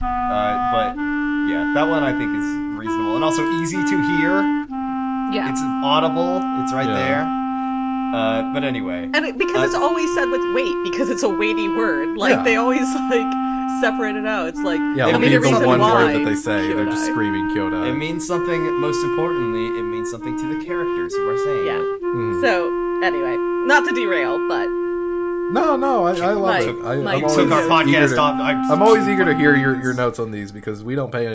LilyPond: \new Staff \with { instrumentName = "clarinet" } { \time 4/4 \tempo 4 = 64 b4 d'2 e'4 | d'4 c'2.~ | c'2 f'2 | e'4 c'2~ c'8 d'8 |
dis'8 f'8 d'8 dis'2 f'8~ | f'4. dis'8 f'8 g'4 f'8~ | f'1~ | f'4 e'4 c'2 | }